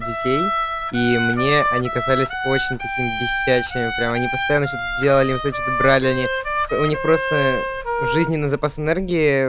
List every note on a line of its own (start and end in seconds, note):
0.00 0.92 E5
0.93 1.36 F#5
1.36 1.82 D5
1.83 2.29 E5
2.29 2.75 F#5
2.79 3.69 G5
3.69 4.13 F#5
4.13 4.59 G5
4.62 5.06 F5
5.06 5.52 D#5
5.52 5.98 D5
6.01 6.44 C5
6.44 6.67 D5
6.68 6.91 D#5
6.93 7.84 C5
7.84 8.30 A#4